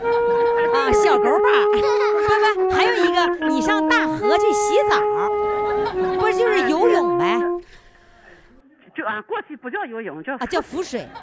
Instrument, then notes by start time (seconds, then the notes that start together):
saxophone
0.00 A#4
0.83 G#4
2.52 F#4
2.93 F4
3.36 D#4
4.19 G#4
5.90 F#4
6.76 F4